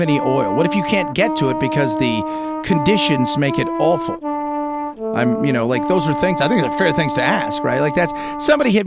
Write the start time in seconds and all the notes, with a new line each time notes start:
0.00 D4
1.16 D#4
2.65 D4
3.41 E4
4.18 D4
4.93 A3
5.69 D4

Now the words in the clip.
any oil? What if you can't get to it because the conditions make it awful? I'm, you know, like those are things I think they're fair things to ask, right? Like that's somebody hit